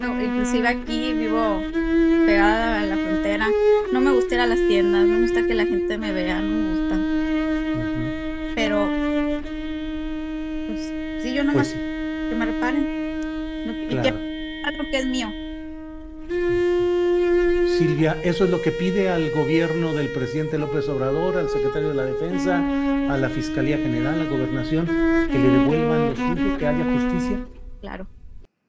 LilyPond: \new Staff \with { instrumentName = "viola" } { \time 4/4 \tempo 4 = 70 b4 dis'4 e'4 dis'4 | gis'8 fis'8 f'2 dis'4~ | dis'2 d'4 dis'4~ | dis'1~ |
dis'2. f'4~ | f'4 ais'2. | gis'2 cis'4 dis'4~ | dis'4 e'8 cis'8 ais8 b16 cis'16 b4 | }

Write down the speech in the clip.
inclusive aquí vivo pegada a la frontera, no me gusta ir a las tiendas, no me gusta que la gente me vea, no me gusta. Pero, pues sí, yo no pues que me reparen. Y que lo que es mío. Silvia, ¿eso es lo que pide al gobierno del presidente López Obrador, al secretario de la Defensa, a la Fiscalía General, a Gobernación, que le devuelvan lo suyo, que haya justicia? Claro.